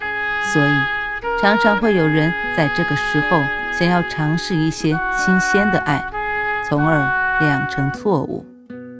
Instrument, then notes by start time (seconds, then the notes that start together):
oboe
0.00 G#4
1.22 A#4
1.81 G#4
4.90 F#4
6.12 G#4
6.77 F#4